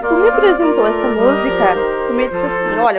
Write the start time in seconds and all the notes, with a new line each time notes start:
0.00 A#3 F4 D5
0.30 C4
0.57 A#3 F4 A#4
0.87 A3
1.16 G3 G4 D#5
1.45 F3 D5
1.72 D#3 C5
2.30 F3 F4 A4
2.62 D#4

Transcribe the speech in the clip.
tu me apresentou essa música, tu me disse assim, olha,